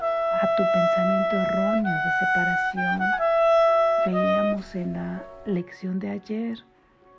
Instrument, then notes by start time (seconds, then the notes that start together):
clarinet
0.00 E5
1.83 F#5
2.75 G5
2.98 F#5
3.18 E5
4.11 D#5